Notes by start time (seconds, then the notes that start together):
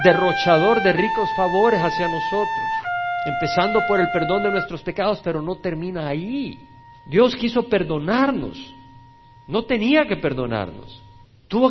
0.00 G5
0.95 A5
2.83 F5
4.68 A#5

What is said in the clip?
derrochador de ricos favores hacia nosotros empezando por el perdón de nuestros pecados, pero no termina ahí. Dios quiso perdonarnos, no tenía que perdonarnos, tuvo